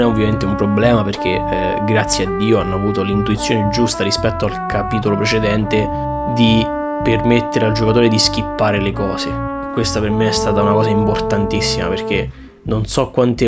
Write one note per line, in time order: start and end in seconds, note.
0.00 1.11 C#4
1.16 2.24 D4
2.24 3.35 G4
3.36 3.91 D4
3.91 4.46 E4
4.47 5.03 F#4
5.05 5.60 E4
5.61 8.93 D4
8.93 10.04 C#4
10.05 12.27 A3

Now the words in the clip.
è ovviamente un problema perché eh, grazie a Dio hanno avuto l'intuizione giusta rispetto al capitolo precedente di permettere al giocatore di skippare le cose. E questa per me è stata una cosa importantissima perché non so quante